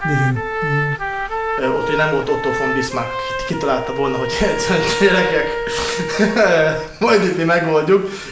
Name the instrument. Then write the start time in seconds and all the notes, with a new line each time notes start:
oboe
0.00 G4
0.35 A4
0.99 G4
1.29 A4
1.61 A#4
2.26 A4
2.90 C5
3.52 A#4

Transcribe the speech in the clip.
Igen. Igen. ott hogy nem volt Otto von Bismarck, kitalálta volna, hogy gyerekek, majd itt mi megoldjuk,